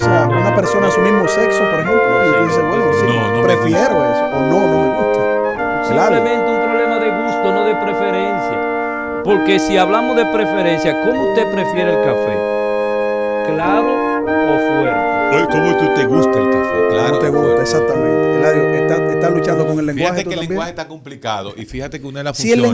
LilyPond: <<
  \new Staff \with { instrumentName = "trumpet" } { \time 4/4 \tempo 4 = 97 ais'8 c''8 d''4 dis''4 f''4 | d''2 g''2~ | g''8. gis''16 f''2.~ | f''2. g''4~ |
g''2 ais''4 gis''4~ | gis''2. g''4 | f''4 g''4 dis''2 | d''4 dis''2. | }
  \new Staff \with { instrumentName = "horn" } { \time 4/4 f'4 ais'2 c''4 | ais'2 d''4 g'4 | c''4 ais'2.~ | ais'1~ |
ais'2. c''4~ | c''2 ais'2~ | ais'8 gis'8 g'2 f'4~ | f'4 g'2. | }
  \new Staff \with { instrumentName = "trombone" } { \time 4/4 d'8 dis'8 f'4 g'4 f'4~ | f'2 d'4 dis'4~ | dis'4 d'2.~ | d'2. dis'4~ |
dis'1~ | dis'2 f'4 dis'4 | d'2 c'2 | ais1 | }
  \new Staff \with { instrumentName = "tuba" } { \time 4/4 ais,4 ais8 a8 g4 a4 | ais2 b4 c'4 | gis4 ais2.~ | ais2. dis'4~ |
dis'2 g4 gis4~ | gis2 d'4 dis'4 | ais4 b4 c'4 a4 | ais4 dis2. | }
>>